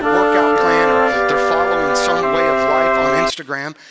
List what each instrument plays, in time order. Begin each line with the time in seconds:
0.00 cello D4, trombone A4, trumpet D5, clarinet F5
0.59 cello C4
1.10 cello B3, trombone G4
2.20 cello C4, trumpet C5, clarinet E5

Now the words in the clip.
a workout plan, or they're following some way of life on Instagram,